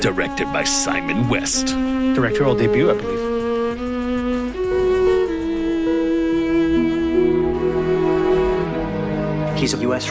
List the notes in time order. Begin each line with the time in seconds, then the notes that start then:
0.00 C#4
1.53 C4
2.26 G#3
3.02 A#3
3.77 B3
4.54 F#4
5.27 E4
7.55 F#4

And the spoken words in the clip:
Directed by Simon West. directorial debut i believe He's a U.S.